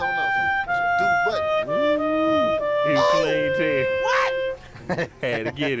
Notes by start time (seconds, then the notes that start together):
0.00 G5
0.66 F5
1.31 D#5
1.66 D5
1.97 D#5
2.59 D5
3.25 C5